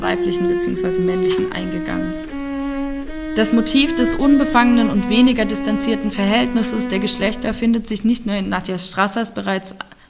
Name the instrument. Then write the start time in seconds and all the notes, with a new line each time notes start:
viola
0.00 F4
0.73 F#4
1.51 D#4
2.29 C#4
3.07 D#4
3.84 E4
4.20 D#4
4.58 C#4
4.94 B3
5.37 C#4
6.13 B3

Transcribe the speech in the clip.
weiblichen bzw. männlichen eingegangen. Das Motiv des unbefangenen und weniger distanzierten Verhältnisses der Geschlechter findet sich nicht nur in Nadja Strassers bereits